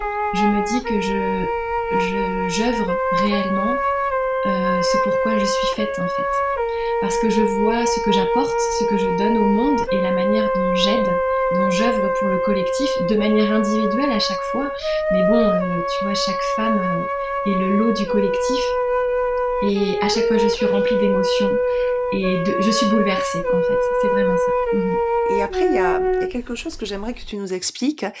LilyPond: \new Staff \with { instrumentName = "flute" } { \time 4/4 \tempo 4 = 73 gis'4 ais'2~ ais'8 c''8 | cis''4 c''2 cis''4 | ais'1 | c''1 |
cis''2 dis''4 cis''4~ | cis''2 b'2 | gis'8 ais'8 b'2 cis''4~ | cis''8 b'4. ais'4 fis'4 | }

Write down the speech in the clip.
je me dis que je j'œuvre réellement euh, ce pourquoi je suis faite en fait. Parce que je vois ce que j'apporte, ce que je donne au monde et la manière dont j'aide, dont j'œuvre pour le collectif, de manière individuelle à chaque fois. Mais bon, euh, tu vois, chaque femme euh, est le lot du collectif. Et à chaque fois, je suis remplie d'émotions et je suis bouleversée en fait. C'est vraiment ça. Mhm. Et après, il y a, quelque chose que j'aimerais que tu nous expliques,